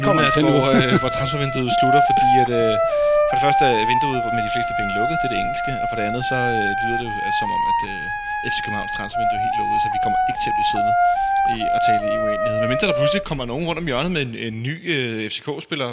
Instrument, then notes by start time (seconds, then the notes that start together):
flute
0.00 D#5
0.40 E5
1.65 F5
2.06 G5
2.50 E5
2.90 D5
3.30 G5
3.71 A5
4.12 F5
6.19 G5
7.04 G#5
7.44 A#5
7.85 G#5
9.12 F5
9.32 F#5
9.51 G#5
9.92 F#5
10.34 G#5
10.75 F5
11.14 G5
11.59 F5
12.00 D#5
12.84 D5